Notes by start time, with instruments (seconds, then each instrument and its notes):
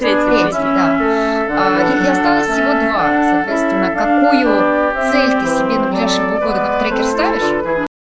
0.00 bassoon B3, clarinet D4, oboe G#4, flute D5
0.25 oboe F#4
0.50 clarinet C#4, bassoon C#4, oboe E4, flute E5
0.98 bassoon A3, oboe A4
1.47 bassoon D3, clarinet D4, flute F#5
1.72 bassoon E3
1.98 bassoon F#3
2.22 bassoon D3
2.46 bassoon A3, clarinet C#4, flute E5
2.94 clarinet D4, bassoon D4, flute F#5
3.44 bassoon C#4, clarinet E4, flute E5
3.93 bassoon D4, clarinet D4, flute F5
4.43 bassoon B3, oboe G4, flute D5
4.93 bassoon C4, clarinet C4, flute E5
5.16 flute D5
5.41 bassoon E3, flute C5
5.90 bassoon F#3, oboe A4, flute D5
6.40 bassoon G#3, clarinet B3, oboe B4
6.88 bassoon A3, clarinet C4, flute C5
7.14 clarinet E4, oboe A4
7.35 bassoon D3, clarinet F4, flute B4
7.63 bassoon E3, clarinet E4, oboe G#4
7.76 clarinet D4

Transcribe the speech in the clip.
Третий, третий, третий. да. А, и, и осталось всего два. Соответственно, какую цель ты себе на ближайшие полгода как трекер ставишь?